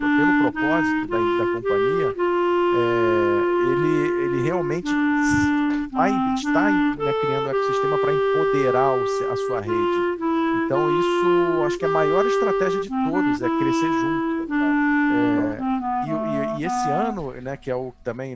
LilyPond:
\new Staff \with { instrumentName = "clarinet" } { \time 4/4 \tempo 4 = 112 d'4 dis'4 f'4 g'4 | f'1~ | f'4 d'2 c'4 | d'4 a'4 g'2~ |
g'2 f'4 e'4 | f'2 g'2 | c'8 d'8 e'2 d'4~ | d'4 c'8 b8 a4 b4 | }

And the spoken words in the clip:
pelo propósito da, da companhia, é, ele, ele realmente vai estar né, criando um ecossistema para empoderar a sua rede. Então, isso acho que é a maior estratégia de todos, é crescer junto. É, e, e, e, esse ano, né, que é o também